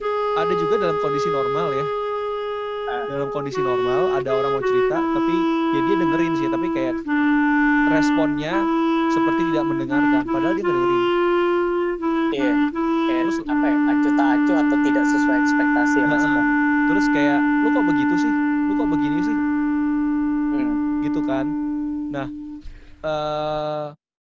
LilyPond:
\new Staff \with { instrumentName = "clarinet" } { \time 4/4 \tempo 4 = 85 gis'1~ | gis'4 fis'4 gis'8 fis'8 e'4~ | e'2 d'2 | e'2 d'8 e'8 f'4~ |
f'4 e'8 d'8 e'4 d'4~ | d'1~ | d'1~ | d'1 | }